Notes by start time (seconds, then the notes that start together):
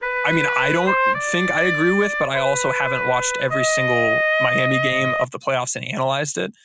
0.01 B4
0.86 C5
1.14 D5
2.33 B4
3.50 D#5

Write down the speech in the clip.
I mean, I don't think I agree with, but I also haven't watched every single Miami game of the playoffs and analyzed it.